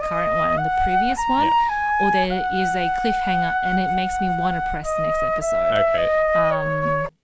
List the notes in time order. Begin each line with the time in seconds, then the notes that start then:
0.00 D#5
0.57 F#5
1.16 A#5
1.69 G#5
2.29 F#5
4.83 D#5
5.40 E5
5.97 D#5
6.51 C#5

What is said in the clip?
current one and the previous one, Yeah. or there is a cliffhanger and it makes me want to press the next episode. Okay, Um,